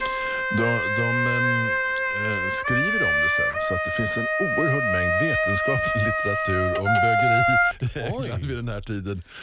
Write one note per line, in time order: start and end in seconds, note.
0.00 2.64 C5
2.64 3.52 D5
3.53 6.84 D#5
6.85 7.71 F5